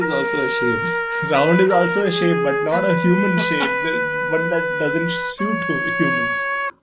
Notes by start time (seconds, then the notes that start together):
0.00 A#4
1.33 B4
1.69 A#4
2.03 G#4
2.71 B4
5.37 C#5